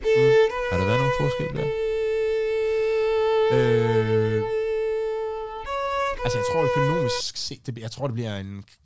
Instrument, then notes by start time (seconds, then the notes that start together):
violin
0.03 A4
0.49 B4
1.56 A4
5.65 C#5
6.18 B4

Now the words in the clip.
Mm. Har der været nogen forskel der? Øh, altså jeg tror økonomisk set, det, jeg tror det bliver en,